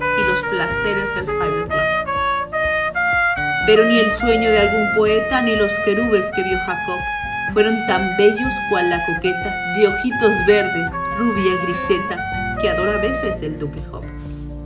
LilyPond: \new Staff \with { instrumentName = "trumpet" } { \time 4/4 \tempo 4 = 143 b'4 ais'2 gis'4 | dis''4 cis''4 dis''4 f''4 | fis''4 dis''4 f''2 | dis''2. fis''4 |
gis''2 fis''2 | gis''2 fis''2 | gis''4 fis''4 cis''2~ | cis''4 fis''4 dis''2 | }